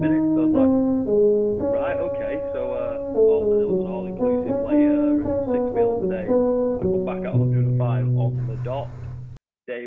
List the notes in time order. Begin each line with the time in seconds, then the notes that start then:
0.00 D#4
0.53 C4
1.06 G#3
1.59 C#4
3.14 A3
3.40 G#3
3.68 F#3
4.19 B3
4.47 C#4
4.69 D4
5.24 C#4
5.47 B3
5.74 A#3
6.00 F#3
6.27 B3
6.82 F#3
7.33 B2